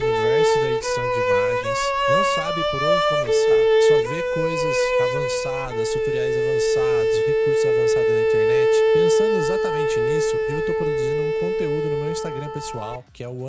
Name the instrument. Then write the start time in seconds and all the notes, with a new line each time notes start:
violin
0.00 A4
0.82 B4
1.63 C#5
2.43 D5
3.27 A4
4.04 B4
5.69 A4